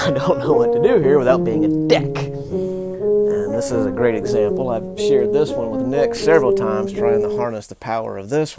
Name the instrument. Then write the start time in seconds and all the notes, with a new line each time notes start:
tuba
0.00 C#4
0.50 A#3
1.01 F#3
1.27 F3
1.50 D#3
1.96 C#3
2.50 F#3
2.99 G#3
3.46 C#4
3.71 C4
3.97 A#3
4.23 G#3
4.47 F#3
4.96 G#3
5.48 C#4
5.71 C4
5.93 A#3
6.20 G#3
6.43 G3
6.96 G#3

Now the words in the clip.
I don't know what to do here without being a dick. And this is a great example. I've shared this one with Nick several times, trying to harness the power of this